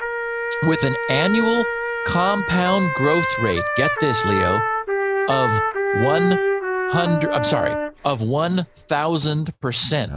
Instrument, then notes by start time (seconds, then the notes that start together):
trumpet
0.00 A#4
2.65 C5
3.55 D5
3.96 A4
4.87 G4
5.29 A4
5.74 G4
6.61 F#4
7.04 D4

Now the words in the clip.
with an annual compound growth rate, get this, Leo, of 100, I'm sorry, of 1,000%.